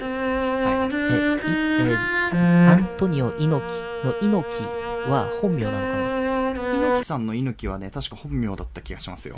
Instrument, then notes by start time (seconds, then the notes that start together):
cello
0.00 C4
0.90 D4
1.41 D#4
1.88 F4
2.32 F3
2.79 A#3
5.63 C4
6.56 B3